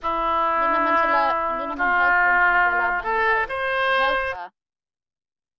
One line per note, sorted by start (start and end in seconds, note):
0.02 1.76 E4
1.77 3.03 F4
3.03 3.46 A4
3.48 4.35 C5